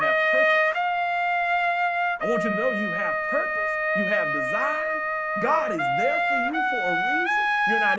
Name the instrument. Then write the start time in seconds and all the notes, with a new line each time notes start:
trumpet
0.00 D#5
0.74 F5
2.19 D#5
5.78 F5
6.53 F#5
7.25 G#5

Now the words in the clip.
have purpose, I want you to know you have purpose, you have design, God is there for you for a reason. You're not